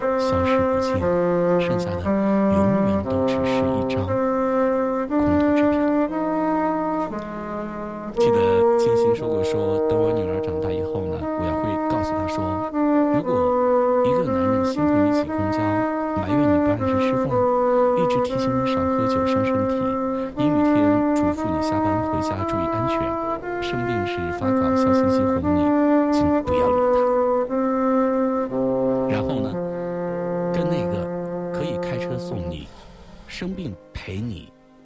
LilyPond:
\new Staff \with { instrumentName = "bassoon" } { \time 4/4 \tempo 4 = 59 c'4 f4 g4 c4 | c'4 d'4 dis'4 gis4 | ais4 dis2 dis'4~ | dis'8 d'8 b4 c'8 d'8 dis'4 |
d'8 c'8 b4 c'2 | d'4 dis'4 e'4 f'4 | c'4 d'4 b4 c'4 | c4 f2. | }